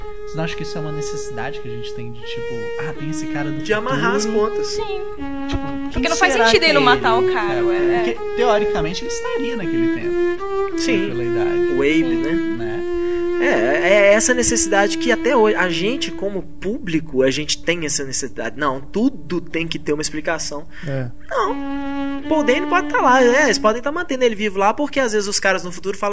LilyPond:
\new Staff \with { instrumentName = "viola" } { \time 4/4 \tempo 4 = 81 gis'2. ais'4 | dis'4 gis'2 cis'4 | ais'4 gis'8 fis'8 f'4 gis'4 | ais'4 e'8 f'8 g'8 e'8 f'4 |
e'4 f'2 e'4~ | e'2 d'2~ | d'1~ | d'4 cis'4 d'4 cis'4 | }